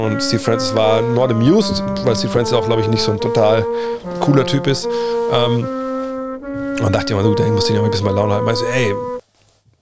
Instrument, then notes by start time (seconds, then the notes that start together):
bassoon
0.01 C#4
0.43 C4
0.81 A#3
1.18 G#3
1.58 G3
2.38 A3
3.17 A#3
4.03 F3
4.81 A#3
5.59 C4
6.40 C#4
7.20 A#3
7.99 B3